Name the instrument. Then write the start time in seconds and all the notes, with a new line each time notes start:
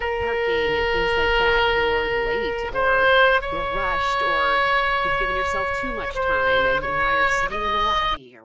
oboe
0.00 A#4
2.74 C5
3.41 C#5
6.14 C5
6.81 C#5
7.50 D#5